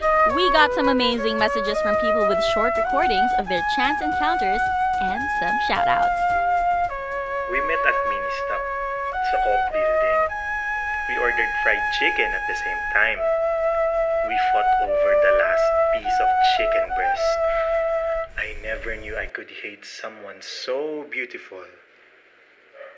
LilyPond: \new Staff \with { instrumentName = "flute" } { \time 4/4 \tempo 4 = 105 dis''8 cis''8 b'4 cis''4 dis''4 | e''4 fis''4 gis''4 fis''4~ | fis''4 gis''4 f''2 | cis''1 |
fis''4 dis''4 gis''2~ | gis''2. e''4~ | e''4 fis''4 d''4 e''4 | fis''4 e''8 fis''16 g''16 e''2 | }